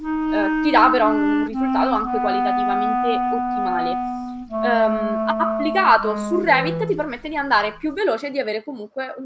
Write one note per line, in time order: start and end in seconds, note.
0.00 0.98 D#4
0.98 1.48 D4
1.50 2.00 C4
2.02 4.47 B3
4.47 5.95 A3
5.95 6.43 G#3
6.43 6.92 E3